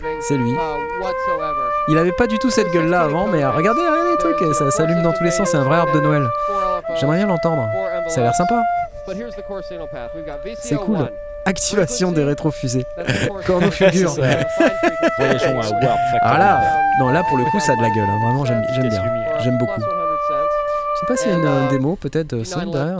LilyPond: \new Staff \with { instrumentName = "flute" } { \time 4/4 \tempo 4 = 88 ais'4. c''8 d''4 c''4~ | c''4 d''2 e''4 | c''4 d''4 e''2 | f''4 d''2.~ |
d''1~ | d''4 e''2 f''4 | g''4 a''2 e''4~ | e''4 d''2 c''4 | }